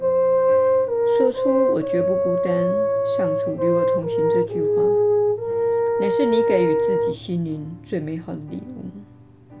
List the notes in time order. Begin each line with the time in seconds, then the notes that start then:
0.00 C5
0.88 A#4
1.34 C5
1.80 C#5
3.57 C5
4.03 A#4
4.49 G#4
5.37 A#4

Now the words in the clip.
说出“我绝不孤单，上主与我同行”这句话。乃是你给予自己心灵最美好的礼物，